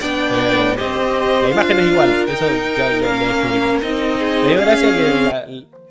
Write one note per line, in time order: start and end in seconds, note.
0.00 0.78 B3
0.00 0.75 D4
0.00 0.76 D5
0.00 0.76 G5
0.75 1.52 C4
0.75 1.51 G4
0.75 1.91 C5
0.75 1.50 D#5
1.50 2.28 D4
1.50 2.29 F4
1.50 2.26 F5
1.91 4.18 A#4
2.26 3.04 D#4
2.26 3.06 D#4
2.26 3.02 G5
3.02 3.81 A#3
3.02 3.81 C#4
3.02 3.78 F5
3.81 4.58 C4
3.81 4.57 D#4
3.81 4.57 D#5
4.18 5.32 G#4
4.57 4.93 C#4
4.57 5.32 C#4
4.57 5.32 F5
4.93 5.31 C4